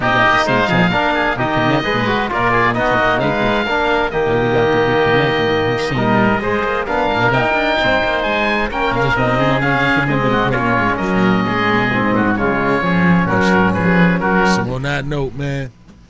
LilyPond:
<<
  \new Staff \with { instrumentName = "oboe" } { \time 4/4 \tempo 4 = 131 dis''4 f''2 dis''4~ | dis''4 d''4 dis''4 f''4~ | f''4 dis''2.~ | dis''2. f''4 |
g''2 gis''4 g''8 f''8 | dis''4 f''4 dis''4 cis''4 | dis''2. cis''4~ | cis''4 ais'4 b'4 ais'4 | }
  \new Staff \with { instrumentName = "oboe" } { \time 4/4 g'4 c''8 gis'8 ais'8 gis'8 g'4 | b'4 ais'8 gis'8 fis'4 b'4 | ais'4 g'2.~ | g'4 ais'4 c''4 ais'4~ |
ais'4 c''2 ais'4~ | ais'8 gis'2 fis'8 f'4 | ais'4 gis'4. fis'8 f'4 | gis'4 fis'4 gis'4 fis'4 | }
  \new Staff \with { instrumentName = "trombone" } { \time 4/4 dis'2 d'4 dis'4 | gis'8 fis'8 f'4 dis'2 | d'4 ais2.~ | ais4 dis'4 gis'4 d'4 |
dis'2. cis'4 | dis'4 cis'4 c'4 cis'4~ | cis'2 c'4 gis4 | cis'1 | }
  \new Staff \with { instrumentName = "cello" } { \time 4/4 c'8 ais8 gis8 f8 ais4 dis4 | gis4 ais4 b8 ais8 gis4 | ais4 dis2.~ | dis4 g4 gis8 ais8 b8 ais8 |
dis'8 d'8 c'8 ais8 gis4 ais4 | c'4 cis'4 gis4 ais8 gis8 | fis4 gis4 gis,4 cis4 | f4 fis4 f4 fis4 | }
>>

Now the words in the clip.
we got to see each other reconnect when LO went to the Lakers, like we got to reconnect, and then he seen me and just lit up. So. I just want, you know what I mean? Just remember the great moments, you know what I mean? Remember the great moments. No question, man. So on that note, man,